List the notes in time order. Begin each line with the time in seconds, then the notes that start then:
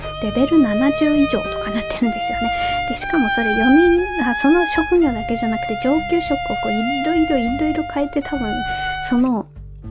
0.01 D#5
2.02 F5
3.00 G5
3.98 G#5
5.00 F5
8.20 F#5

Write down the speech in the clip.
レベル70以上とかなってるんですよね。でしかもそれ4人あその職業だけじゃなくて上級職をこういろいろいろいろ変えて多分 その